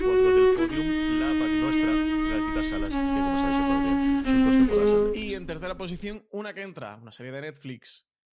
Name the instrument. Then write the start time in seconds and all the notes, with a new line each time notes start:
viola
0.00 F#4
0.58 E4
0.70 D#4
2.90 C#4
4.24 C4
4.68 G#3